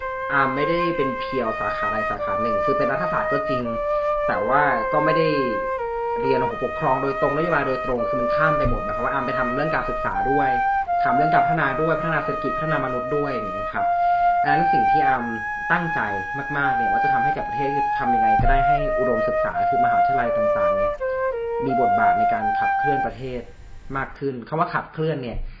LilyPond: \new Staff \with { instrumentName = "flute" } { \time 4/4 \tempo 4 = 83 c''2 dis''4 d''4 | dis''4 d''4 c''2 | ais'4 dis''2 d''4 | dis''2 g''4 f''4 |
dis''2. f''4 | g''4 gis''2 g''4 | gis''4 g''8 f''8 dis''4 f''4 | d''4 c''8 ais'8 f''4 g''4 | }